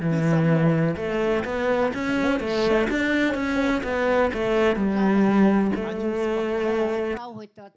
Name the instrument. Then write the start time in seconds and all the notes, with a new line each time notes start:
cello
0.00 E3
0.96 A3
1.45 B3
1.94 C#4
2.39 A3
2.90 D4
3.34 C#4
3.83 B3
4.33 A3
4.76 G3
5.75 A3